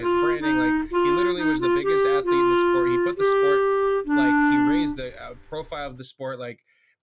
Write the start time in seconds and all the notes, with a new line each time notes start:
0.00 F4
0.38 D#4
0.90 F4
1.35 D#4
1.58 F4
1.82 G4
2.23 F4
3.16 G4
4.04 D4